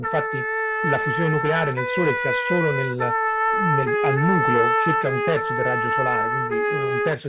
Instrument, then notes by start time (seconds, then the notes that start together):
trumpet
0.02 A4
1.76 B4
2.99 A4
3.86 G#4
4.16 A4
5.04 G#4
5.35 A4
6.50 G#4